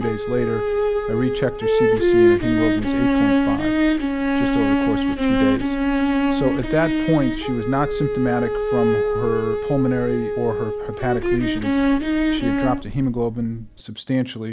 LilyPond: \new Staff \with { instrumentName = "viola" } { \time 4/4 \tempo 4 = 150 gis'1 | a'4 f'4 dis'4 cis'4~ | cis'4 dis'4 cis'2~ | cis'4 c'4 cis'2~ |
cis'8 dis'2 gis'4.~ | gis'1~ | gis'2.~ gis'8 fis'8 | f'8 dis'8 cis'4 dis'4 cis'4 | }